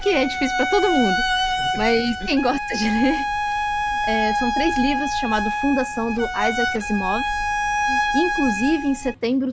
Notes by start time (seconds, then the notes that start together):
0.00 F#5
2.36 G#5
6.18 F#5
6.80 G#5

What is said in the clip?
que é difícil para todo mundo, mas quem gosta de ler. É, são três livros chamados Fundação do Isaac Asimov. Inclusive, em setembro